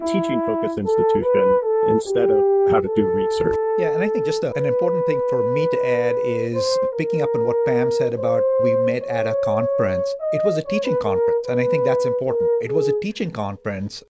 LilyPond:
\new Staff \with { instrumentName = "horn" } { \time 4/4 \tempo 4 = 147 e'2 a'4 b'4 | a'4 g'2 a'4~ | a'2. b'4~ | b'1 |
c''4 ais'2. | c''2 cis''2~ | cis''4 dis''4 cis''8 b'8 ais'4 | b'2 ais'4 gis'4 | }